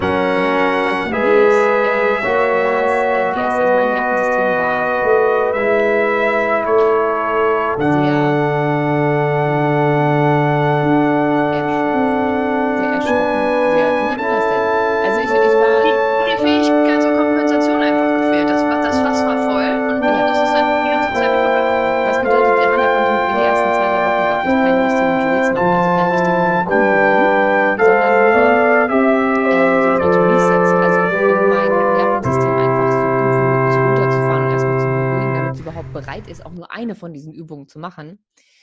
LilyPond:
<<
  \new Staff \with { instrumentName = "trumpet" } { \time 4/4 \tempo 4 = 54 fis''4 e''2 dis''4~ | dis''4 e''4 cis''4 fis''4~ | fis''2.~ fis''8. gis''16~ | gis''8. a''2 fis''4~ fis''16~ |
fis''2 g''2 | f''8 g''2~ g''8 a''4 | g''4 f''4 e''4 d''4~ | d''4 c''2. | }
  \new Staff \with { instrumentName = "horn" } { \time 4/4 ais'4 b'4 cis''4 b'4~ | b'2 a'2~ | a'2.~ a'8. b'16~ | b'8. a'4 cis''4 d''4~ d''16~ |
d''2. c''4~ | c''4 d''4 c''2 | b'4 c''8 d''8 e''8 c''4. | b'4 g'2. | }
  \new Staff \with { instrumentName = "trombone" } { \time 4/4 cis'4 gis'4 fis'2~ | fis'4 e'2 d'4~ | d'1~ | d'8. e'4 a'2~ a'16~ |
a'2 d'4 e'4 | f'2 e'4 f'8 e'8 | d'4 a'4 g'4 a'4 | g'8 f'8 e'2. | }
  \new Staff \with { instrumentName = "tuba" } { \time 4/4 fis4 gis4 ais4 b4~ | b8 a8 gis4 a4 d4~ | d4.~ d16 d'4 c'4 b16~ | b8. cis'4 a4 d'4~ d'16~ |
d'4 c'4 b4 ais4 | a4 ais4 c'4 f4 | g4 a8 b8 c'4 f4 | g4 c2. | }
>>